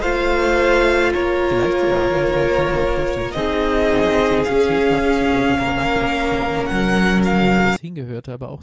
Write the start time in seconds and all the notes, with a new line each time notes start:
0.00 A3 F4 C5 F5
1.13 A#3 A#4 C#5
3.31 C4 D#4 G#4 D#5
4.44 C#4 F5
5.57 A#3 A#4
6.65 F#3 F#5
7.25 F5